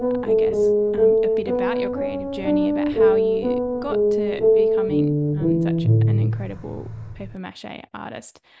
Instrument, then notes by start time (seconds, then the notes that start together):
tuba
0.00 B3
0.26 A3
0.51 G#3
0.96 A3
1.47 B3
1.94 C#4
2.44 D4
2.95 A3
3.42 B3
3.89 G#3
4.39 A3
4.88 D3
5.41 E3
5.84 A2